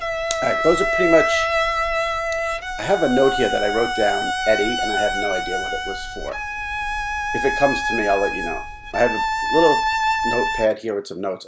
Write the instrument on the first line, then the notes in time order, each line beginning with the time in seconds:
violin
0.00 E5
2.61 F#5
6.32 G#5
8.93 A5